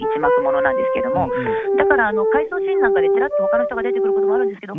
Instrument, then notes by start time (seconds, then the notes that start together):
horn
0.00 A4
0.21 B4
0.41 C5
1.25 B4
1.44 A4
1.63 G4
2.08 A4
2.51 G4
3.29 D5
3.71 G4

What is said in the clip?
一幕ものなんですけども、うんうん。だからあの回想シーンなんかでちらっと他の人が出てくることもあるんですけど、うん。